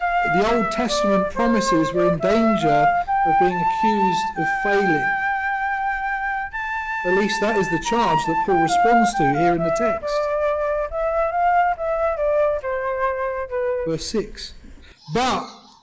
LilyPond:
\new Staff \with { instrumentName = "flute" } { \time 4/4 \tempo 4 = 138 f''4 e''4 d''4 c''4~ | c''8 d''8 e''4 f''4 g''4 | a''2 g''2~ | g''2. a''4~ |
a''2 ais''4 a''8 g''8 | f''4 g''8 f''8 e''4 d''4~ | d''4 e''4 f''4 e''4 | d''4 c''2 b'4 | }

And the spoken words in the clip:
the Old Testament promises were in danger of being accused of failing. At least that is the charge that Paul responds to here in the text. Verse 6. But